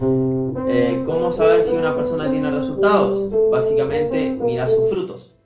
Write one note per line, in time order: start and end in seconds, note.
0.00 0.54 C3
0.55 1.09 C4
1.09 1.36 B3
1.38 1.65 A3
1.66 2.21 B3
2.22 2.75 C4
2.75 3.31 G3
3.31 3.86 A3
3.88 4.10 A#3
4.10 4.37 C4
4.40 4.65 A#3
4.65 4.92 A3